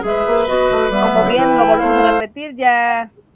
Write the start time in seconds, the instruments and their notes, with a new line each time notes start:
0.00 bassoon G#3, clarinet G#4, flute E5
0.07 oboe B4
0.26 bassoon A#3
0.47 bassoon B3, clarinet F#4, flute D#5
0.71 bassoon A3
0.89 bassoon G3, clarinet B3, flute E5
1.13 bassoon F#3
1.34 bassoon E3, clarinet E4, flute G5
1.78 bassoon A3, oboe C5, flute F5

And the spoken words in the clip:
Como bien lo volvemos a repetir, ya,